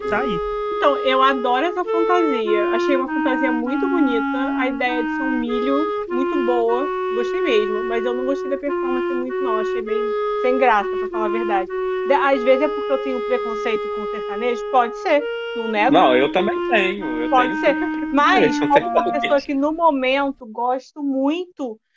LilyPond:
\new Staff \with { instrumentName = "clarinet" } { \time 4/4 \tempo 4 = 99 gis'2. a'4 | f'4 dis'4 cis'2 | dis'4 gis'4 f'4 fis'4~ | fis'2~ fis'16 f'4 fis'8.~ |
fis'16 gis'4. fis'8 f'4 fis'8.~ | fis'16 gis'2.~ gis'8.~ | gis'4 ais'4 dis'4 f'4 | dis'2 d'4 ais4 | }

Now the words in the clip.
tá aí. Então, eu adoro essa fantasia. Achei uma fantasia muito bonita. A ideia de ser um milho muito boa. Gostei mesmo, mas eu não gostei da performance muito, não. Achei bem sem graça, para falar a verdade. Às vezes é porque eu tenho preconceito com sertanejo? Pode ser. Não nego. Não, eu também tenho. Eu Pode tenho ser. Mas, como uma pessoa que no momento gosto muito